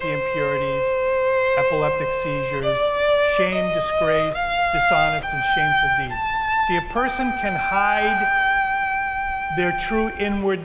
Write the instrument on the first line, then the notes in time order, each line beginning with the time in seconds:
violin
0.00 C5
2.62 D5
3.51 D#5
4.34 F5
5.22 G5
6.09 A5
6.95 G5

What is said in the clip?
the impurities, epileptic seizures, shame, disgrace, dishonest, and shameful deeds. See, a person can hide their true inward